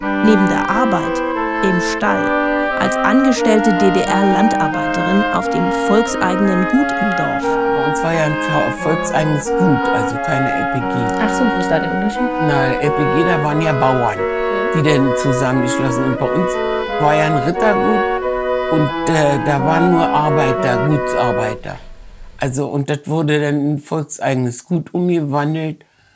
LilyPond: <<
  \new Staff \with { instrumentName = "flute" } { \time 4/4 \tempo 4 = 89 b'4 c''2 d''4 | dis''4 f''4 g''4 f''4~ | f''4 dis''4 f''4 g''4 | gis''2 fis''4 f''4 |
fis''1 | e''2 dis''4 cis''4 | dis''4 f''4 fis''4 dis''4 | gis''4 fis''4 e''4 dis''4 | }
  \new Staff \with { instrumentName = "oboe" } { \time 4/4 g'2 a'4 g'4~ | g'4 ais'2 c''4 | ais'4. gis'4. ais'4 | c''4 cis''8 b'8 ais'4 gis'4 |
ais'2 b'4 cis''4 | b'4 cis''4 b'4 gis'8 ais'8 | b'2 cis''4 b'4~ | b'4 ais'8 b'8 cis''8 ais'8 b'4 | }
  \new Staff \with { instrumentName = "clarinet" } { \time 4/4 d'4 e'2 d'4 | c'4 d'4 dis'2 | cis'4 dis'4 cis'2 | dis'4 gis4 cis'2~ |
cis'2 dis'4 fis'4 | gis'4 fis'2 e'4 | fis'4 gis'4 fis'2 | e'8 dis'8 cis'4 fis'2 | }
  \new Staff \with { instrumentName = "bassoon" } { \time 4/4 g4 c'8 b8 a4 b4 | c'4 ais8 gis8 g4 gis4 | ais4 c'4 cis'4 ais4 | gis4 f4 ais8 b8 cis'4 |
fis2 b4 ais4 | gis4 ais4 b4 cis'4 | b8 a8 gis4 ais4 b4 | e4 fis8 gis8 ais8 fis8 b4 | }
>>